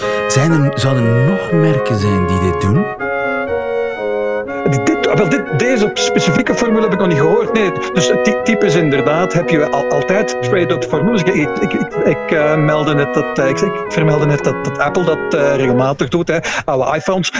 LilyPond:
<<
  \new Staff \with { instrumentName = "trumpet" } { \time 4/4 \tempo 4 = 121 dis''4 ais'16 dis''2~ dis''8. | cis''4. dis''8 f''4 fis''4~ | fis''4 f''2 fis''4 | f''4 dis''8 cis''8 b'4 cis''4 |
dis''4 e''2 dis''4~ | dis''2 b'4 fis''4 | e''2 dis''4 cis''4 | b'2 ais'4 gis'8 ais'16 b'16 | }
  \new Staff \with { instrumentName = "horn" } { \time 4/4 c''4 cis''2 c''4 | gis'2 cis''2 | c''4 gis'2 fis'4 | b'4 ais'4 gis'4 fis'4~ |
fis'4 gis'4 fis'2~ | fis'1 | b'4 cis''4 b'8 ais'8 gis'4~ | gis'2 fis'2 | }
  \new Staff \with { instrumentName = "trombone" } { \time 4/4 gis'2 ais'4 gis'8 fis'8 | f'4. fis'8 gis'4 ais'4 | dis'4 cis'2. | b8 cis'8 dis'2 cis'4 |
b2 cis'4 b4~ | b2 dis'4 cis'4 | gis'4 fis'2 e'4 | dis'4 cis'2 dis'8 b8 | }
  \new Staff \with { instrumentName = "tuba" } { \time 4/4 gis4 cis'4 fis4 gis4 | cis2 cis'8 c'8 ais4 | gis4 cis'4 b4 ais4 | gis4 fis4 gis4 ais4 |
b4 gis4 ais4 b4~ | b4 b,4 b4 ais4 | gis4 ais4 b4 e8 fis8 | gis8 fis8 f8 cis8 fis8 gis8 b8 gis8 | }
>>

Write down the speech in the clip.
Zijn er, zouden er nog merken zijn die dit doen? Dit, wel, dit, deze specifieke formule heb ik nog niet gehoord. Nee, dus type is inderdaad, heb je al, altijd trade-up formules. Ik, ik, ik, ik uh, meldde net dat, uh, ik, ik, vermeldde net dat, dat Apple dat uh, regelmatig doet, hè, oude iPhones.